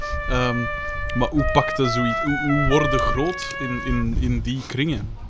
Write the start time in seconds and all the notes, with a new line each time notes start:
0.00 D5
1.37 D#5
1.82 E5
2.27 F#5
2.48 E5
2.70 D5
3.15 C#5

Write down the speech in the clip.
Ehm, maar hoe pakte zoiets, hoe, hoe worden groot in, in, in die kringen?